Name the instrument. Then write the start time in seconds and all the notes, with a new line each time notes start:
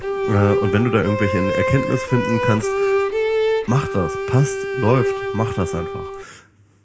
violin
0.01 G4
1.03 C5
2.07 B4
2.60 G4
3.12 A4
3.67 G4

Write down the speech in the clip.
und wenn du da irgendwelche Erkenntnis finden kannst, mach das, passt, läuft, mach das einfach.